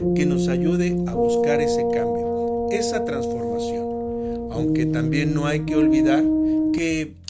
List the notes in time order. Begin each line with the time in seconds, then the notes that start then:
0.00 F3
1.14 A#3
4.54 D#3
5.67 D#4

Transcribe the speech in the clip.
que nos ayude a buscar ese cambio, esa transformación. Aunque también no hay que olvidar que